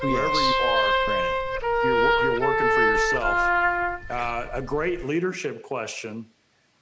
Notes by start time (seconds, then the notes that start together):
0.00 C5
1.61 A#4
2.40 A4
3.20 F4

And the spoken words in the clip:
Yes. Wherever you are, granted, you're you're working for yourself. Uh, a great leadership question.